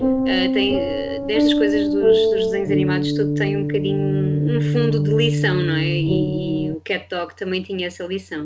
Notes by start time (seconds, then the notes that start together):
0.00 C4
0.69 C#4
1.34 D4
2.00 A3
2.66 D3
6.07 F#3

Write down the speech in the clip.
Uh, tem, desde as coisas dos, dos, desenhos animados, tudo tem um bocadinho um fundo de lição, não é? E, e o Cat Dog também tinha essa lição.